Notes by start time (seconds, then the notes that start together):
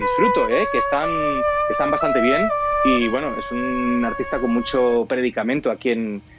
0.00 B4
0.50 C#5
1.00 D5
2.00 E5
2.49 D5
3.00 C#5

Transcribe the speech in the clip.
disfruto, ¿eh? que están que están bastante bien y bueno, es un artista con mucho predicamento aquí en,